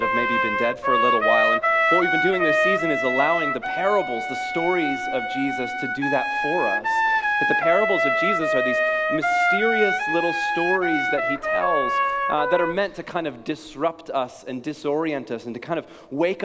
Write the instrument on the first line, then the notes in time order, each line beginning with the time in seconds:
trumpet
0.00 C5
0.82 C#5
1.20 D#5
1.61 E5
2.01 F#5
2.32 E5
2.39 D#5
2.78 E5
3.61 F#5
6.00 G#5
6.83 A5
7.21 G#5
7.61 E5
8.40 D#5
9.21 F5
9.59 F#5
9.99 G#5
10.81 F#5
11.17 E5
11.42 D#5
11.60 C#5
12.37 B4